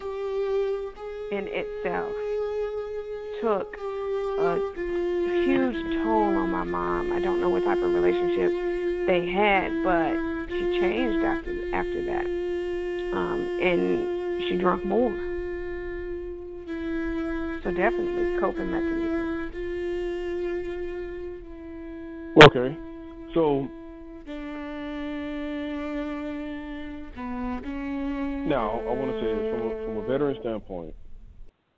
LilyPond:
\new Staff \with { instrumentName = "viola" } { \time 4/4 \tempo 4 = 63 g'4 gis'2. | g'4 f'4 e'4 f'4~ | f'2 e'4 f'8 e'8 | f'1~ |
f'4. e'4 f'4 e'8~ | e'8 f'2 e'4.~ | e'4. d'2~ d'8~ | d'8 b8 cis'4 a2 | }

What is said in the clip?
in itself took a huge toll on my mom. I don't know what type of relationship they had, but she changed after after that, um, and she drank more. So definitely coping mechanism. Okay, so now I want to say this from a, from a veteran standpoint.